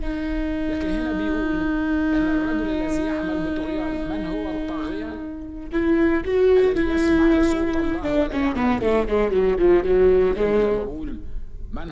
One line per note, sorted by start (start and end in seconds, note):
0.00 5.69 D#4
5.72 6.23 E4
6.24 6.75 F#4
6.75 8.02 E4
8.02 8.28 D4
8.32 8.55 C#4
8.55 8.81 B3
8.81 9.07 A3
9.08 9.31 G#3
9.31 9.57 F#3
9.58 9.83 F3
9.83 10.35 F#3
10.36 10.87 G#3